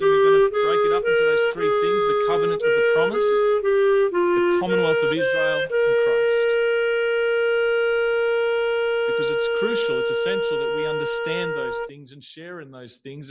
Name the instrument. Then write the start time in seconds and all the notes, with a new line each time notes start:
clarinet
0.00 G4
0.50 G#4
1.02 A#4
1.57 G#4
2.60 A#4
3.11 G#4
3.61 G4
4.11 F4
4.66 A#4
5.16 C5
5.69 A#4